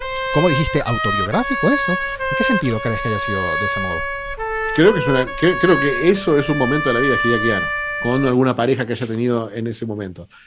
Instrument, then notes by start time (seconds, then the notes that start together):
oboe
0.00 C5
0.85 D#5
1.31 C#5
2.19 C5
2.63 C#5
4.37 A4
4.83 B4
5.26 C#5
6.14 D5